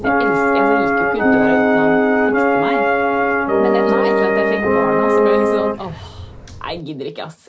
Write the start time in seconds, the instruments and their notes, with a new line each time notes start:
0.00 tuba C#4, trombone C#4, horn G#4, trumpet F5
1.17 tuba C4, trombone D#4, trumpet F#5
2.31 trombone C#4, tuba C#4, trumpet F5
3.47 tuba G3, horn A#4, trumpet D#5
4.62 tuba G#3, trombone C4, horn G#4